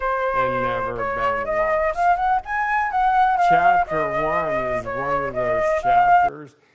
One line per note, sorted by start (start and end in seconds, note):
0.00 0.94 C5
0.97 1.45 C#5
1.45 1.93 D#5
1.94 2.16 F5
2.16 2.40 F#5
2.45 2.91 G#5
2.91 3.37 F#5
3.37 3.85 F5
3.86 4.83 D#5
4.84 5.32 C#5
5.33 5.81 D#5
5.82 6.29 F5